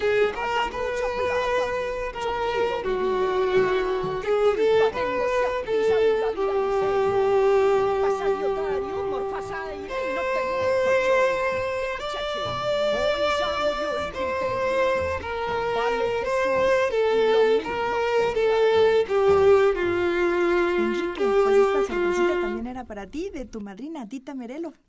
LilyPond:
\new Staff \with { instrumentName = "violin" } { \time 4/4 \tempo 4 = 85 gis'8 ais'8 b'2 ais'4 | fis'2 gis'8 a'8 b'4 | a'4 g'2.~ | g'2 c''2~ |
c''4 d''2. | c''4. ais'4. c''4 | a'4 ais'4 a'4 g'4 | f'2 g'4 f'4 | }